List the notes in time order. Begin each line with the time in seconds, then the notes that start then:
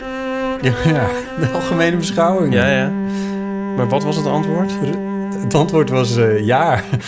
0.00 C4
0.60 B3
1.25 C4
1.89 G3